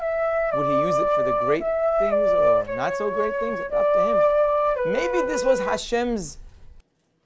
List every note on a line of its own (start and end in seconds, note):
0.00 0.51 E5
0.51 1.56 D5
1.60 2.10 E5
2.10 2.63 D5
2.66 3.70 C#5
3.70 4.75 D5
4.75 5.80 B4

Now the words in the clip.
Would he use it for the great things or not so great things? It's up to him. Maybe this was Hashem's